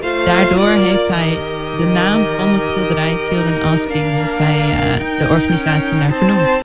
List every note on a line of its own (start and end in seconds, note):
0.00 0.55 A3
0.00 1.12 F4
0.00 0.56 C5
0.00 0.57 F5
0.57 1.13 A#3
0.57 6.08 A#4
0.57 1.12 D5
1.12 3.33 D#3
1.12 3.88 G4
1.12 3.87 D#5
3.33 3.87 D#4
3.87 4.97 A#3
3.87 4.96 D4
3.87 4.99 F5
4.96 6.61 D#4
4.96 5.51 D#4
4.96 6.09 G5
5.51 6.06 C#4
6.09 6.62 C4
6.09 6.62 C5
6.09 6.62 A5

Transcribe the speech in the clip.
daardoor heeft hij de naam van het schilderij, Children Asking, heeft hij uh, de organisatie naar vernoemd.